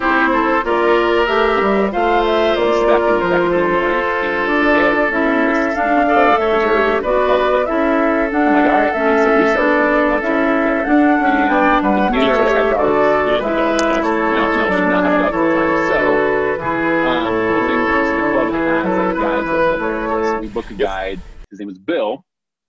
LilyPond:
<<
  \new Staff \with { instrumentName = "flute" } { \time 4/4 \tempo 4 = 94 c''4 d''4 e''4 f''8 e''8 | d''4 c''2 d''4 | e''4 f''4 e''4 d''4 | e''4 fis''4 e''4 d''4 |
e''4 fis''4 g''8 fis''8 e''4 | d''4 e''4 cis''4 d''4 | cis''4 b'2 cis''4~ | cis''4 b'2 cis''4 | }
  \new Staff \with { instrumentName = "oboe" } { \time 4/4 g'8 a'8 ais'2 c''4~ | c''8 ais'4 a'2~ a'8~ | a'4. d''8 cis''4 b'4 | a'1~ |
a'2 d''8 b'8 cis''4 | a'4 b'4 a'4. gis'8 | a'2 gis'4 a'4~ | a'4 gis'8 a'8 b'4. a'8 | }
  \new Staff \with { instrumentName = "clarinet" } { \time 4/4 e'4 f'4 g'4 f'4~ | f'1 | e'4 d'8 a'4 g'8 fis'4 | e'4 d'4 cis'4 d'4 |
e'4 d'2 a'8 g'8 | fis'4 e'2 d'4 | e'4 fis'4 e'2~ | e'1 | }
  \new Staff \with { instrumentName = "bassoon" } { \time 4/4 c'4 ais4 a8 g8 a4 | ais4 f4 f'4 d'4 | cis'4 d'4 a4 b4 | cis'4 d'4 a4 b4 |
cis'4 d'8 cis'8 b8 g8 a4 | d4 gis4 a8 gis8 fis4 | e4 d4 e4 a,8 b,8 | cis8 d8 e8 fis8 gis8 e8 a4 | }
>>